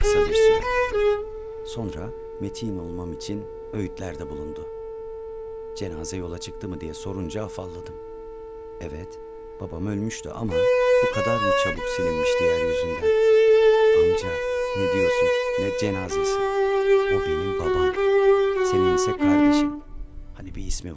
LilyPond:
\new Staff \with { instrumentName = "violin" } { \time 4/4 \tempo 4 = 97 gis'8 a'8 b'8 gis'8 a'2~ | a'1~ | a'1~ | a'1~ |
a'4 b'4 cis''4 b'4~ | b'4 a'2 b'4~ | b'2 g'2~ | g'8 fis'8 g'4 fis'4 d'4 | }